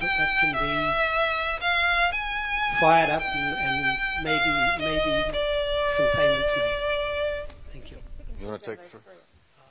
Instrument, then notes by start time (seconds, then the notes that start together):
violin
0.00 G5
0.53 E5
1.60 F5
2.11 G#5
3.18 G5
4.25 F5
4.79 D#5
5.33 D5